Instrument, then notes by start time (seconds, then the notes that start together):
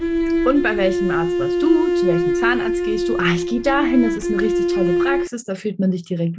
viola
0.00 E4
0.54 F4
3.64 E4
4.22 F4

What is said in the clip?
und bei welchem Arzt warst du? Zu welchem Zahnarzt gehst du? Ah, ich gehe dahin, das ist eine richtig tolle Praxis, da fühlt man sich direkt